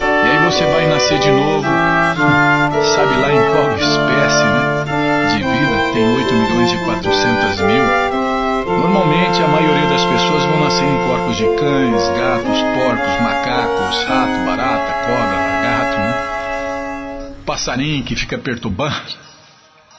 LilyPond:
<<
  \new Staff \with { instrumentName = "violin" } { \time 4/4 \tempo 4 = 111 d''2. e''4 | f''4 e''2 d''4~ | d''4 f''4 g''4 a''4~ | a''4 g''4 f''4 e''4 |
f''1~ | f''2 cis''4 dis''4 | f''4 fis''2 e''4~ | e''1 | }
  \new Staff \with { instrumentName = "oboe" } { \time 4/4 a'4 b'2 g'4 | f'4 ais'4 a'8 g'8 f'4~ | f'4 a'4 c''2~ | c''4 b'4 d''4 c''4~ |
c''1~ | c''2 ais'4 gis'4~ | gis'4 ais'4 gis'2~ | gis'1 | }
  \new Staff \with { instrumentName = "saxophone" } { \time 4/4 fis'2 g'4 cis'4 | d'2 cis'4 a4~ | a4 d'4 e'2 | f'8 e'8 d'4 g'2 |
a'1~ | a'4 f'2 dis'4 | cis'2 dis'4 cis'4~ | cis'1 | }
  \new Staff \with { instrumentName = "tuba" } { \time 4/4 d'4 b4 g4 e4 | d4 a8 g8 a4 d4~ | d4 d'4 c'8 ais8 a8 g8 | f4 g4 a8 b8 c'4 |
f1~ | f4 a4 ais4 c'4 | cis'4 ais4 c'4 cis'4~ | cis'1 | }
>>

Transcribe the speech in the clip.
e aí você vai nascer de novo, sabe lá em qual espécie, né? de vida tem 8 milhões e 400 mil, normalmente a maioria das pessoas vão nascer em corpos de cães, gatos, porcos, macacos, rato, barata, cobra, lagarto, né? Passarinho que fica perturbando.